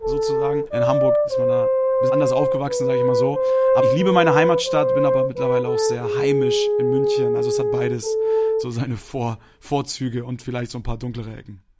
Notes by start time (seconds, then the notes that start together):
0.00 A4
0.70 D5
1.30 C5
2.66 B4
3.33 C5
3.97 B4
4.64 C5
5.35 B4
5.64 A4
6.00 G#4
8.02 A4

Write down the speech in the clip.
sozusagen. In Hamburg ist man da bisschen anders aufgewachsen, sage ich mal so. Aber ich liebe meine Heimatstadt, bin aber mittlerweile auch sehr heimisch in München. Also es hat beides so seine Vor Vorzüge und vielleicht so ein paar dunklere Ecken.